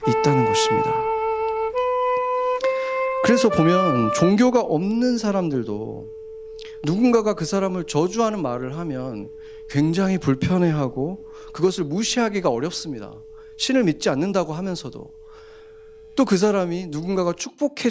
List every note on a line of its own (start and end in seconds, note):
0.02 1.72 A4
1.72 2.59 B4
2.61 3.48 C5
3.48 4.34 D5
4.34 17.38 A4